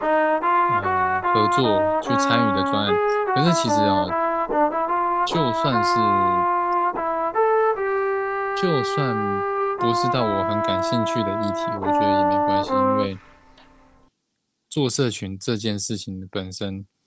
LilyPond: \new Staff \with { instrumentName = "trombone" } { \time 4/4 \tempo 4 = 147 dis'4 f'4 fis'4 f'4 | dis'4 cis'2 gis'4 | fis'8 e'8 d'4 e'4 d'8 e'8 | f'4 e'4 f'2~ |
f'4 e'4 a'4 g'4~ | g'1 | f'4 e'2.~ | e'4 d'2 c'4 | }